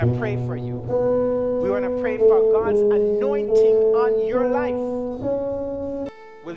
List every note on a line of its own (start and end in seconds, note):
0.00 0.83 B2
0.88 2.18 B3
2.18 2.61 A3
2.63 3.47 G#3
3.47 4.32 A3
4.32 5.19 B3
5.21 6.08 C#4